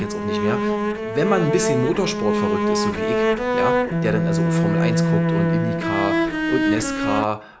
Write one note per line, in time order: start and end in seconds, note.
0.00 0.95 G#3
0.95 1.92 A3
1.97 2.93 G#3
2.95 3.37 A3
3.37 3.86 B3
3.90 5.81 E3
5.81 6.29 E4
6.30 6.79 D#4
6.81 7.24 C#4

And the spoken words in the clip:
jetzt auch nicht mehr wenn man ein bisschen Motorsport verrückt ist, so wie ich, ja, der dann also Formel 1 guckt und IndyCar und NESCAR